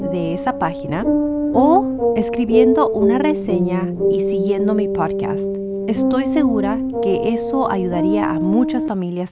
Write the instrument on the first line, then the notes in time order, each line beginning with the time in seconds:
tuba
0.00 C#4
1.03 D4
1.53 C4
1.98 A#3
2.50 A3
2.98 G3
3.47 F3
3.98 G3
5.95 C4
6.93 A#3
7.91 D#4